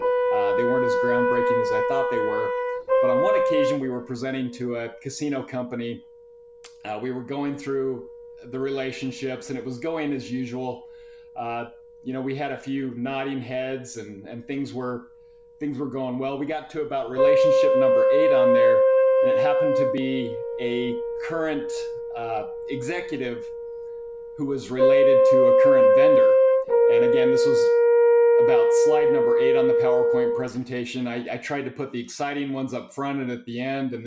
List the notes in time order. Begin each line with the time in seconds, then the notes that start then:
0.00 B4
2.87 C5
3.81 A#4
17.16 C5
19.99 A#4
24.77 C5
26.68 A#4